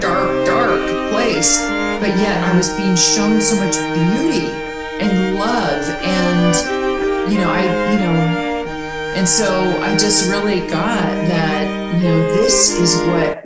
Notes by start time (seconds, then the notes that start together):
0.00 C3 D#4 G4 C5
0.67 C4 D#5
1.32 A#3 D4 A#4 F5
1.67 G#3
1.99 G3 D#4 G5
2.33 F3
2.66 D#3
4.66 D#4
5.02 F5
5.33 G5
5.66 D4
5.99 C4 D4 D5
6.35 B3
6.64 C4 D#4 G4
7.03 A#3
7.32 G#3 C5 F5
7.99 A#3 D4 A#4
8.65 D#3 D#4 G5
10.69 G3 D#5
11.98 G#3 G#4 C5
12.48 G4
12.66 D4 F4 A#4